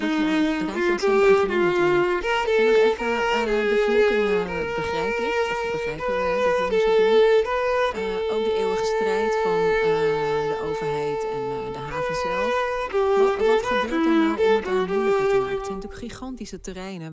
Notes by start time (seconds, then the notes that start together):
0.00 D#4
0.74 F4
1.00 G4
1.49 F4
2.22 A#4
2.46 A4
2.98 A#4
3.46 G#4
4.47 A#4
5.98 B4
6.70 A4
7.44 B4
7.95 A4
11.91 B4
12.91 G4
13.39 A4
13.63 B4
13.90 E4
14.37 A4
14.64 F#4
14.88 G4